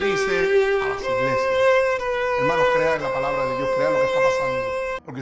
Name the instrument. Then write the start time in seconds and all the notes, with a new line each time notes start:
violin
0.00 G4
1.02 C5
1.98 B4
3.00 C5